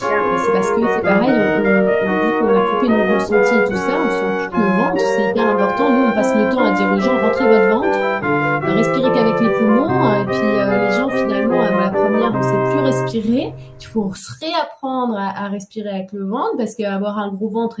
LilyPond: <<
  \new Staff \with { instrumentName = "trumpet" } { \time 4/4 \tempo 4 = 146 cis''2 dis''8 f''8 fis''4 | f''8 dis''4. cis''4 dis''4 | f''4 fis''2 gis''4 | ais''4 gis''8 g''2~ g''8 |
f''4 e''4 f''4 g''4 | f''4 e''4 d''2 | c''4 dis''4 f''4 dis''8 d''8 | dis''4 d''4 c''2 | }
  \new Staff \with { instrumentName = "horn" } { \time 4/4 gis'4 ais'4. d''8 dis''4 | d''4 ais'4. gis'8 fis'4 | gis'4 ais'2 cis''4~ | cis''4 c''4 cis''4 c''4~ |
c''8 b'8 c''2 b'4 | a'8 b'8 c''2 b'4 | g'4 c''4 d''4 c''4~ | c''4 b'4 g'2 | }
  \new Staff \with { instrumentName = "trombone" } { \time 4/4 f'2 fis'8 gis'8 ais'4~ | ais'4 fis'4~ fis'16 f'8. dis'8 cis'8 | b4 cis'2 f'4 | ais4 f'2 e'4 |
f'4 g'4 a'4 d'8 e'8 | f'4 g'4 a'4 g'8 f'8 | dis'4 g'4 gis'4 g'4 | gis'8 f'8 d'8 dis'16 f'16 dis'2 | }
  \new Staff \with { instrumentName = "tuba" } { \time 4/4 cis'8 c'8 ais8 gis8 fis8 f8 dis8 dis'8 | ais4 dis'4 ais4 b8 ais8 | gis4 fis2 f4 | g4 gis4 ais4 c'4 |
d'4 c'8 ais8 a4 g4 | d4 e4 f4 g4 | c4 c'4 b4 c'4 | f4 g4 c2 | }
>>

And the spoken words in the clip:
Mais c'est parce que c'est pareil, on, on, vu qu'on a coupé nos ressentis et tout ça, on sent plus que le ventre, c'est hyper important. Nous, on passe le temps à dire aux gens, rentrez votre ventre, respirez qu'avec les poumons. Et puis euh, les gens, finalement, euh, moi la première, on sait plus respirer. Il faut se réapprendre à, à respirer avec le ventre parce qu'avoir un gros ventre,